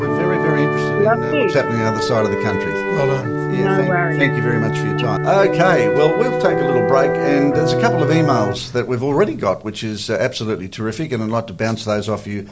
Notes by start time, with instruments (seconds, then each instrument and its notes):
0.00 tuba D3, trombone A3, horn F#4, trumpet D5
1.07 tuba F#3, trombone D4, horn A4, trumpet A4
2.14 tuba G3, trumpet B4
2.70 horn G4
3.22 tuba D3, horn F#4, trumpet A4
5.35 tuba D#3, trombone B3, trumpet B4
6.44 tuba E3, trumpet G4
6.98 horn E4
7.52 tuba B2, trumpet F#4
8.05 horn D#4